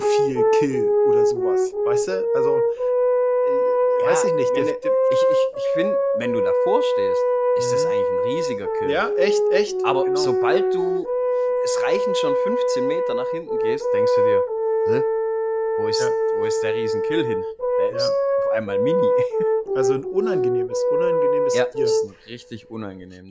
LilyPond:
\new Staff \with { instrumentName = "horn" } { \time 4/4 \tempo 4 = 87 gis'8 a'8 gis'4 fis'8 gis'8 ais'4 | b'2. c''4 | cis''4 b'2.~ | b'8 a'8 gis'4 fis'2 |
b'2.~ b'8 a'8 | b'4 a'2.~ | a'4. b'8 cis''4 b'4 | a'8 g'8 fis'4 b'4. a'8 | }